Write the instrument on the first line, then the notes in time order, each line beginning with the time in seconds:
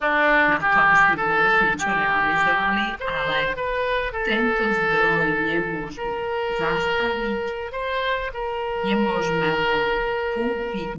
oboe
0.00 D4
0.60 G4
1.17 A4
1.78 G4
2.99 C5
3.56 B4
4.12 A4
5.97 A#4
7.71 C5
8.33 A#4